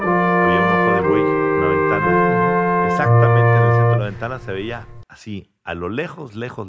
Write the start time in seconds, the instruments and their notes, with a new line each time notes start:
0.00 tuba F3, trombone F4, horn A#4, trumpet D5
1.02 tuba D#3, trombone G4, trumpet C5
2.01 tuba F3, trombone F4, horn A4
3.01 tuba A#2, horn A#4, trumpet D5